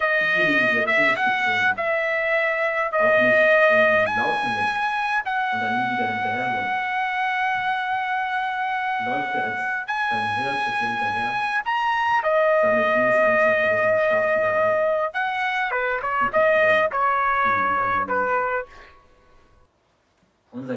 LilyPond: \new Staff \with { instrumentName = "trumpet" } { \time 4/4 \tempo 4 = 103 dis''4. e''8 fis''4 e''4~ | e''4 dis''2 gis''4~ | gis''4 fis''2.~ | fis''1~ |
fis''4 gis''2. | ais''4 dis''2.~ | dis''2 fis''4 b'8 cis''8 | dis''4 cis''2 b'4 | }